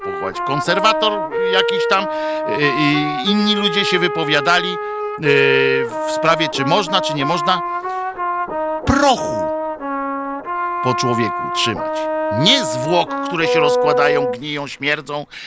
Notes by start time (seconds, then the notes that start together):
0.00 G4
0.33 F4
0.67 D#4
1.30 A#4
1.96 D#4
2.61 F4
2.93 F#4
3.25 G#4
5.24 A#4
5.89 D#4
6.56 C#4
6.85 D#4
7.19 F4
7.82 F#4
8.15 F4
8.50 D#4
8.85 C#4
9.15 D#4
9.79 C#4
10.44 F4
11.76 D#4
13.06 C#4
13.40 B3